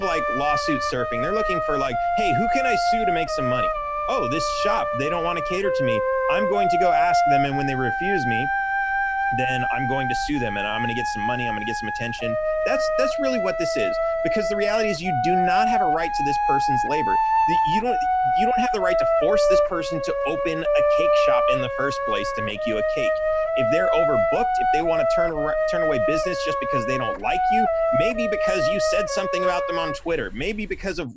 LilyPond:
\new Staff \with { instrumentName = "flute" } { \time 4/4 \tempo 4 = 64 d''4 dis''4 f''4. dis''8 | d''2 c''4 f''4 | g''2. gis''4~ | gis''4 dis''4 e''2 |
fis''4 gis''4 a''4 fis''4 | e''8 d''8 cis''4 d''4 cis''4 | dis''4 e''4 fis''8 e''8 dis''4 | cis''4 fis''8 e''8 dis''4 cis''4 | }